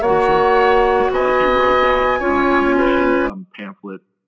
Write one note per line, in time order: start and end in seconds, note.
0.00 1.09 A#3
0.00 2.20 F#4
0.00 1.10 C#5
0.00 1.11 F#5
1.10 2.19 B3
1.10 2.19 D#5
1.10 3.30 G#5
2.19 3.28 C#4
2.19 3.29 F4
2.19 2.74 C#5
2.77 3.30 B4